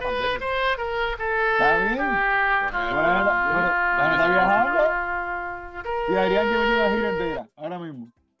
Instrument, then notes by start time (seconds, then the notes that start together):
oboe
0.00 B4
0.40 C5
0.77 A#4
1.19 A4
1.98 G4
2.72 F4
5.84 A#4